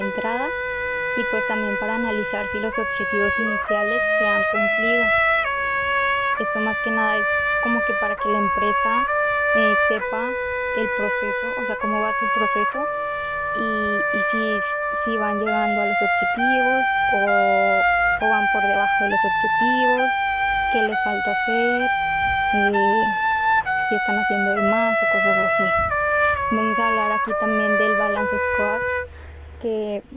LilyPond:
\new Staff \with { instrumentName = "trumpet" } { \time 4/4 \tempo 4 = 66 b'2. cis''4 | dis''4 e''4 cis''4 d''4~ | d''4 cis''4 d''4 b'4~ | b'4 cis''4 d''2~ |
d''4 f''4 g''4 f''4 | g''4 a''4 g''4 fis''4 | g''4 a''4 fis''4 e''4~ | e''8 d''8 cis''4 d''4 b'4 | }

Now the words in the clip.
entrada y pues también para analizar si los objetivos iniciales se han cumplido. Esto más que nada es como que para que la empresa eh, sepa el proceso, o sea, cómo va su proceso y, si, si, van llegando a los objetivos o, van por debajo de los objetivos, qué les falta hacer, eh, si están haciendo de más o cosas así. Vamos a hablar aquí también del balance score, que